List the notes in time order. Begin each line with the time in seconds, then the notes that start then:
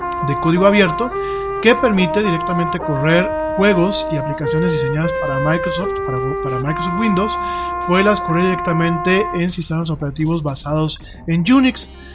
0.00 F4
0.54 D#4
0.85 F4
1.11 G4
1.67 F4
1.98 D#4
2.23 F4
2.81 D#4
4.42 A#4
5.02 C5
5.81 G4
6.65 F4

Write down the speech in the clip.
de código abierto que permite directamente correr juegos y aplicaciones diseñadas para Microsoft, para, para Microsoft Windows, puedas correr directamente en sistemas operativos basados en Unix.